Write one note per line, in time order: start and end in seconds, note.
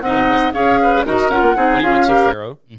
0.00 0.52 C4
0.00 0.53 D#4
0.00 0.53 D#5
0.00 0.51 F#5
0.53 1.04 C#4
0.53 1.04 G#4
0.53 0.79 C#5
0.53 1.04 F5
0.82 1.05 B4
1.05 1.29 D#4
1.05 1.31 F#4
1.05 1.56 A#4
1.05 1.30 D#5
1.29 1.42 C#4
1.29 1.56 F4
1.29 1.81 F#5
1.42 1.55 A#3
1.56 1.81 C4
1.56 1.82 D#4
1.56 2.07 G#4
1.81 2.32 C#4
1.81 2.07 F4
1.81 2.33 F5
2.07 2.32 G4
2.07 2.33 A#4